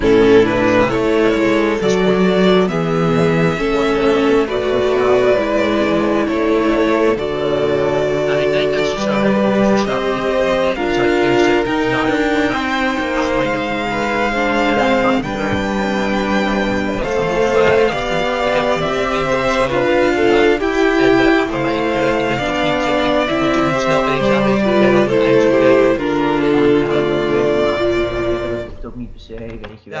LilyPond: <<
  \new Staff \with { instrumentName = "violin" } { \time 4/4 \tempo 4 = 67 a'8 b'8 cis''4 d''4 e''4~ | e''4 d''2 cis''4 | d''2. dis''4 | f''4 g''2 f''4~ |
f''4 g''2 f''4~ | f''4 e''4 f''4 g''4 | f''2 e''4 d''4 | c''4 ais'8 a'8 d''2 | }
  \new Staff \with { instrumentName = "violin" } { \time 4/4 e'4 a'2 gis'4 | a'4 b'2 a'4~ | a'2 b'4 c''4 | ais'2 c''4. b'8 |
c''4 b'2 c''4 | d''4. c''8 b'8 a'8 g'4 | c''4 d''4. c''4 b'8 | a'8 g'8 f'2. | }
  \new Staff \with { instrumentName = "viola" } { \time 4/4 cis'8 d'8 e'4 fis'4 b4 | cis'4 fis'4 e'2 | fis'2 g'2 | f'4 dis'2. |
d'8 c'8 d'2 a'4 | g'2 f'4 e'4~ | e'4 d'4 e'8 g'4 f'8 | e'4 d'4 a4 f4 | }
  \new Staff \with { instrumentName = "cello" } { \time 4/4 a,4 a8 gis8 fis4 e4 | a2 gis4 a4 | d2 g4 c'4 | d'4 dis'8 d'8 c'8 ais8 gis4~ |
gis4 g2 a4 | b4 c'4 d'4 e'4 | a4 b4 c'4 g4 | a4 d2 ais,4 | }
>>